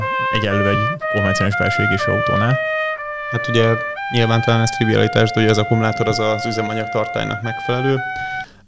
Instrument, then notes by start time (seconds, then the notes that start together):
trumpet
0.00 C5
0.49 D5
1.00 D#5
1.51 F5
1.98 D5
2.47 D#5
2.97 D5
3.95 G5
4.96 F5
7.43 G5
7.95 F#5